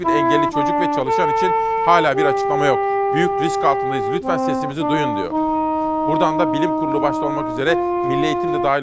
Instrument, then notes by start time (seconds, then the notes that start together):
saxophone
0.02 E4
0.50 D4
1.05 A4
2.11 G4
4.19 C4
4.76 D4
5.27 D#4
7.62 F4